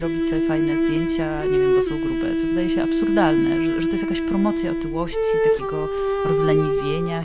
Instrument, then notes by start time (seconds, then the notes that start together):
viola
0.01 E4
1.40 F#4
1.86 E4
5.12 A4
5.59 G4